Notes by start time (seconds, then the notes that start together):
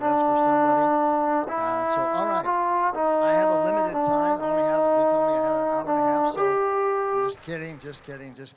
0.00 D4
1.47 E4
2.45 F4
2.94 D#4
3.92 D4
4.39 D#4
5.85 D4
6.36 G4